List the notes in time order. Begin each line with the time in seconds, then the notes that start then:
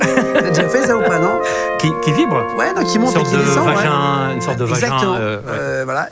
0.00 C4 G4 C5 D#5
0.45 A#3
0.91 A3 F4 F5
1.39 D#5
1.84 A#3 A#4 C#5
2.74 F3 A4 C5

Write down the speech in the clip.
T'as déjà fait ça ou pas, non qui, qui vibre. Ouais, non, qui Une monte et sorte qui de descend. ouais. vagin, une sorte de Exactement. vagin. ouais. Euh, voilà.